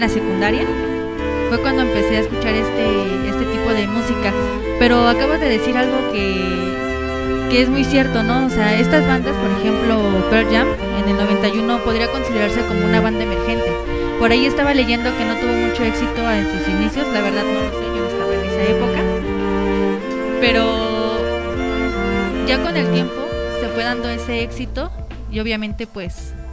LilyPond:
<<
  \new Staff \with { instrumentName = "violin" } { \time 4/4 \tempo 4 = 78 a'4. b'8 c''4 d''4 | e''2 c''4 d''4 | e''2 g''4 f''4 | dis''4 d''8 c''8 d''4 dis''4 |
f''4 d''4 ais'4 f''4~ | f''4 g''4 f''8 dis''8 d''4~ | d''4 ais'4 c''4 d''4 | f''4 dis''8 d''2~ d''8 | }
  \new Staff \with { instrumentName = "violin" } { \time 4/4 e'2 a'4 g'4~ | g'8 a'8 b'4 a'4. g'8~ | g'2. a'4 | g'4 f'4 ais'4 c''4~ |
c''8 a'8 ais'4 f'4 ais'4~ | ais'2 c''4 f'8 g'8 | a'4 g'4 f'2~ | f'1 | }
  \new Staff \with { instrumentName = "viola" } { \time 4/4 c'4. d'8 e'4 d'4 | c'4 b4 e'4 d'4 | c'1 | ais8 c'8 d'4 g'2 |
f'2 d'4. dis'8 | f'8 d'8 dis'8 d'8 c'4 ais4 | a4 d'4 c'4 ais4 | c'8 ais8 c'8 a8 ais2 | }
  \new Staff \with { instrumentName = "cello" } { \time 4/4 a,4 a2 b4 | c'4 gis4 a4 b4 | c'2 e4 f4 | g8 a8 ais8 a8 g4 ais4 |
a8 f8 ais4 ais,4 ais8 c'8 | d'8 ais8 dis'4 a4 ais4 | fis4 g4 a4 ais4 | a8 g8 a8 f8 ais2 | }
>>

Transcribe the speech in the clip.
la secundaria. Fue cuando empecé a escuchar este, este tipo de música. Pero acabas de decir algo que, que es muy cierto, ¿no? O sea, estas bandas, por ejemplo, Pearl Jam, en el 91 podría considerarse como una banda emergente. Por ahí estaba leyendo que no tuvo mucho éxito en sus inicios, la verdad no lo sé, yo no estaba en esa época. Pero ya con el tiempo se fue dando ese éxito y obviamente pues